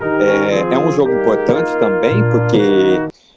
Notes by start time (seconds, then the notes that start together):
0.00 D#3 D#4 G4 A#4
0.26 C#4
0.48 F3 C4 F4 G#4
1.02 G3 A#3 D#4 G4
1.30 G#3
1.54 A#3 F4
2.09 A#2 D4
2.57 D#3 D#4 F#4